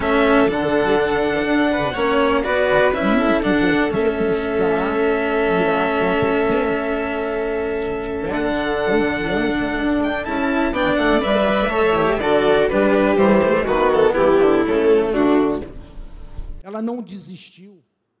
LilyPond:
<<
  \new Staff \with { instrumentName = "violin" } { \time 4/4 \tempo 4 = 123 e''4 fis''2.~ | fis''4 d''4 e''4 fis''4 | e''1~ | e''1~ |
e''4 fis''2.~ | fis''8 g''8 a''4 g''8 fis''8 e''4~ | e''4 d''4 b'4 c''4 | b'8 a'8 g'4 a'4 fis'4 | }
  \new Staff \with { instrumentName = "violin" } { \time 4/4 a'2.~ a'8 b'8 | cis''4 b'4. a'4.~ | a'1~ | a'1~ |
a'1~ | a'2 d''2 | cis''4 a'4 g'2 | fis'4 e'2 d'4 | }
  \new Staff \with { instrumentName = "cello" } { \time 4/4 cis'4 d'2. | cis'4 fis'4 e'4 d'4 | cis'1~ | cis'1~ |
cis'4 d'2.~ | d'4 e'4 d'4 b'4 | a'8 g'8 fis'4 d'4 g8 a8 | b2 a2 | }
  \new Staff \with { instrumentName = "bassoon" } { \time 4/4 a4 d2 d'4 | ais4 b4 cis'4 d'4 | a1~ | a1~ |
a4 d2. | d'4 cis'4 b8 a8 g4 | a4 d4 g4 e4 | dis4 e8 d8 cis4 d4 | }
>>